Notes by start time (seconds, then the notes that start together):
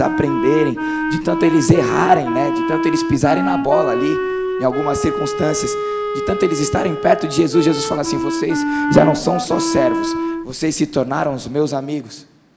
0.00 D#4
0.24 E4
0.73 D#4
1.23 E4
1.70 F#4
2.22 E4
3.19 C#4
3.67 F#4
4.69 G#4
7.50 A4
8.01 E4
8.46 D4
9.20 B3
9.47 E4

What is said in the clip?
aprenderem, de tanto eles errarem, né? de tanto eles pisarem na bola ali, em algumas circunstâncias, de tanto eles estarem perto de Jesus, Jesus fala assim: vocês já não são só servos, vocês se tornaram os meus amigos.